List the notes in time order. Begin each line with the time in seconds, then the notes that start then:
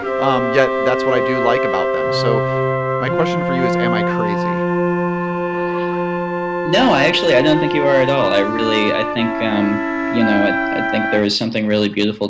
0.00 C4 G4 C5 E5
2.06 C3
3.07 F3 F4 F5
4.08 A5
7.16 F4
8.16 D4 D5
9.16 C#4 E4 E5
10.19 G5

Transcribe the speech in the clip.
Um, yet that's what I do like about them. So, my question for you is Am I crazy? No, I actually I don't think you are at all. I really I think um, you know I, I think there is something really beautiful